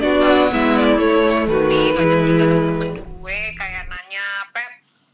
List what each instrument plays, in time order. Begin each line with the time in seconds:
0.00 cello B3, viola D4, violin F#4 D5
0.51 cello G#3, viola B3, violin E4 E5
0.76 violin D5
0.98 viola A3, cello A3, violin C#5
1.47 cello D#3, violin F#4 B4
1.93 cello E3, viola G#3, violin E4